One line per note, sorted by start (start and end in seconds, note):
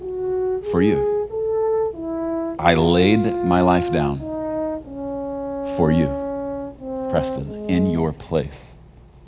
0.00 0.62 F#4
0.62 1.26 G#4
1.29 1.93 A4
1.93 2.57 E4
2.61 4.17 F4
4.17 4.82 D#4
4.84 6.77 C#4
6.78 7.43 C4
7.45 8.09 G#3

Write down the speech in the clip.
for you. I laid my life down for you, Preston, in your place.